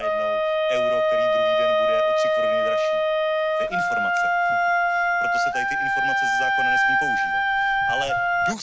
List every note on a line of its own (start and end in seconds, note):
0.00 3.69 D#5
3.69 5.52 F5
5.52 8.06 G5
8.06 8.53 F5